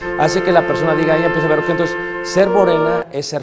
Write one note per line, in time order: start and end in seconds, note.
0.00 2.44 F3
0.00 3.03 F4
0.00 2.41 A4
0.00 2.41 C5
2.42 3.03 A#3
2.42 3.03 A#4
2.42 3.03 D5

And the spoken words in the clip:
hace que la persona diga, ella empieza a ver, ok, entonces ser morena es ser